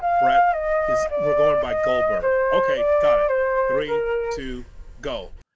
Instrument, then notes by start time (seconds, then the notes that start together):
flute
0.00 F5
0.53 D#5
1.10 D5
1.66 D#5
2.21 C5
2.76 D5
3.28 C5
3.87 A#4